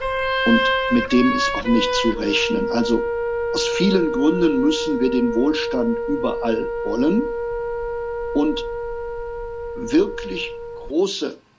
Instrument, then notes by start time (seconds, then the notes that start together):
oboe
0.00 C5
1.08 C#5
1.64 B4
2.15 A#4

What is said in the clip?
Und mit dem ist auch nicht zu rechnen. Also aus vielen Gründen müssen wir den Wohlstand überall wollen. Und wirklich große